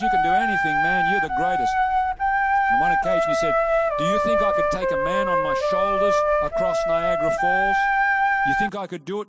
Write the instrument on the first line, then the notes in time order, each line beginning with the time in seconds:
flute
0.00 F#5
0.39 G5
1.27 F#5
2.19 G5
3.04 E5
3.89 D5
4.80 C5
5.60 D5
6.51 E5
7.37 G5